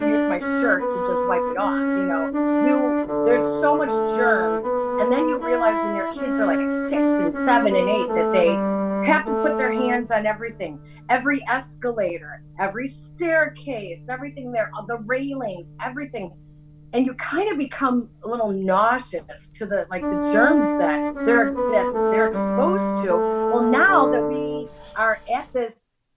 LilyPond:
\new Staff \with { instrumentName = "bassoon" } { \time 4/4 \tempo 4 = 78 d'8 cis'8 b4 cis'4 d'4 | d4 a4 b4 e'4 | cis'4 d'8 cis'8 b8 a8 g4 | a4 d2.~ |
d1~ | d1~ | d2 d'4. cis'8 | b8 a8 g4 a4 d4 | }